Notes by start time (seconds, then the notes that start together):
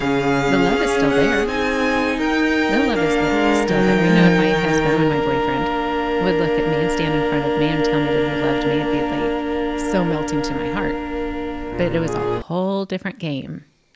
0.00 C#3 C#4 G#4 F5
0.76 C#4
1.10 F#5
1.46 C4 D#4 G#5
2.18 D#4 A#4 G5
2.93 A#3 D4 F5
3.30 G#3
3.67 F#3 D#4 G5
4.00 F3
4.38 D#3
5.11 A#3 D4 F5
11.72 A#2
12.05 G#4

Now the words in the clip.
The love is still there. The love is still there. You know, and my husband, when my boyfriend would look at me and stand in front of me and tell me that he loved me, it'd be like, so melting to my heart. But it was a whole different game